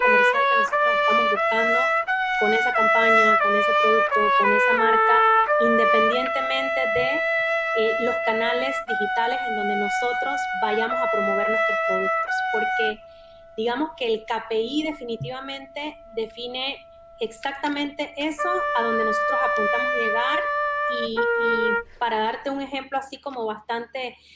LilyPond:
\new Staff \with { instrumentName = "trumpet" } { \time 4/4 \tempo 4 = 88 b'8 cis''8 d''4 e''4 fis''4 | e''4 d''4 cis''8 b'8 a'4 | d''4 e''2.~ | e''4 fis''2. |
e''2 fis''4 e''4~ | e''1~ | e''2. d''4~ | d''2. ais'4 | }